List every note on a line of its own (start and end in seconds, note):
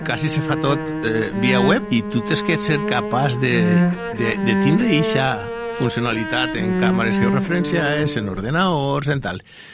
0.00 1.31 D#3
1.32 1.75 G3
1.76 3.49 G#3
3.49 3.93 F3
3.94 4.15 A#3
4.16 4.35 G#3
4.35 4.79 G3
4.82 5.23 A3
5.23 6.11 A#3
6.13 6.57 D#4
6.57 7.00 F#3
7.00 7.44 G3
7.47 8.34 D3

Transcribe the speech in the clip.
Quasi se fa tot eh, via web i tu tens que ser capaç de, de, de tindre eixa funcionalitat en càmeres georreferenciades, en ordenadors, en tal.